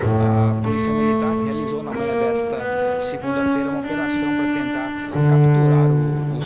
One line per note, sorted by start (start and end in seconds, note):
0.02 0.64 A2
0.64 1.93 A3
1.94 2.58 A#3
2.58 3.21 B3
3.21 3.83 C#4
3.83 5.12 D4
5.14 6.43 D3